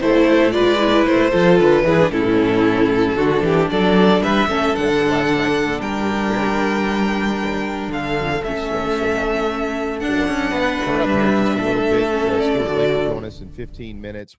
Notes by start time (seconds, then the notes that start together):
0.00 A3 E4 A4 C5
0.51 G#3 F4 B4 D5
0.79 E4
1.05 A3 C5
1.30 F3 F4 A4
1.59 D3 B4
1.83 E3 E4 G#4
1.99 D4
2.10 A2 C#4 E4 A4
3.15 D3 D4 F#4
3.42 E3 G4
3.70 F#3 A4 D5
4.20 G3 B4 E5
4.47 A3 C#4 A4
4.74 D3 D4 F#5
5.79 G3 A#4 G5
7.88 D3 A4 F5
8.44 A3 C#4 E5
9.99 D4 F#5
10.27 C#4
10.51 B3 B4
10.84 A3
11.05 G3 E5
11.56 A3 A4
12.10 C#4
12.39 D5
12.64 D3 F#4